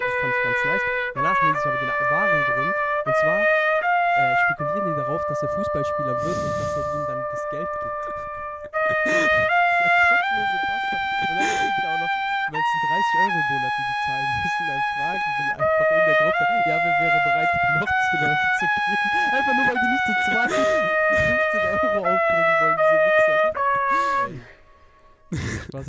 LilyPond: \new Staff \with { instrumentName = "trumpet" } { \time 4/4 \tempo 4 = 79 b'4. cis''8 d''2 | dis''4 f''4 d''2~ | d''2.~ d''8 dis''8~ | dis''8 f''4 g''2~ g''8~ |
g''8 ais''4 gis''2~ gis''8~ | gis''8 dis''4 f''2 fis''8~ | fis''8 gis''4. fis''4 dis''4~ | dis''4 e''4 dis''4 cis''4 | }